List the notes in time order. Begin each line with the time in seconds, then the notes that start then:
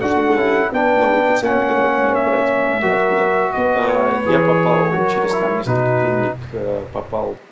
0.00 D4 F#4 A4 F#5
0.35 C#4 E4
0.72 B3 D4 B4 G5
1.41 A#3 C#4 C#5 F#5
2.14 E5
2.81 F#3 F#4 A#4
3.52 B3 B4 D#5
3.87 C#5
4.25 E3 G#4
4.92 F#3 F#4 A#4
5.32 E4
5.65 B2 D#4 F#4 B4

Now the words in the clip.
нужны были новые пациенты, которых мне брать было неоткуда. Э, Я попал через там несколько клиник, э, попал